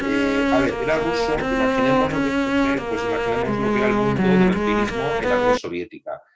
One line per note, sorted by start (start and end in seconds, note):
0.00 0.68 C#4
0.68 1.38 A#3
1.40 2.10 C4
2.11 2.77 C#4
2.77 3.46 A#3
3.46 4.15 G#3
4.18 4.53 F#3
4.53 4.88 G#3
4.89 5.23 A#3
5.23 5.58 B3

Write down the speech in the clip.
Eh, a ver, era ruso, imaginemos, este, pues imaginemos lo que era el mundo del alpinismo en la Unión Soviética.